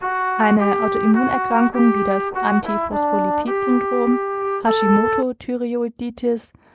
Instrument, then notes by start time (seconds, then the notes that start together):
trombone
0.01 F#4
0.59 G4
1.14 F#4
1.74 G4
2.35 F#4
2.64 E4
2.91 D4
3.46 G4
4.66 A4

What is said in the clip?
eine Autoimmunerkrankung wie das Antiphospholipid-Syndrom, Hashimoto-Thyreoiditis